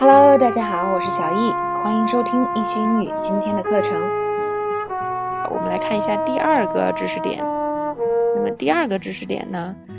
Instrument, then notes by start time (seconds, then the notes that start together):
trombone
0.00 G4
0.60 F4
3.06 D#4
3.64 G#4
4.89 F#4
5.53 D#4
7.36 D4
7.95 A#3